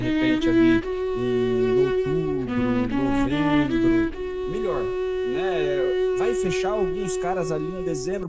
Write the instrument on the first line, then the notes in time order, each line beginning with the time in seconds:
viola
0.01 D#4
0.41 E4
0.82 F#4
2.47 B3
2.90 C#4
3.30 D4
3.69 E4
4.13 F#4